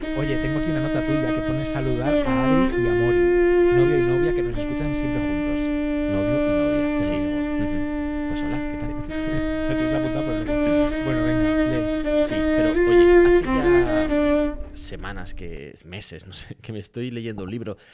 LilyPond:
\new Staff \with { instrumentName = "viola" } { \time 4/4 \tempo 4 = 132 dis'1~ | dis'8 d'8 c'4 f'2~ | f'2 d'2~ | d'1~ |
d'1 | dis'2. d'4 | dis'2~ dis'8 d'8 dis'4 | f'4. c'8 f'8 dis'8 d'4 | }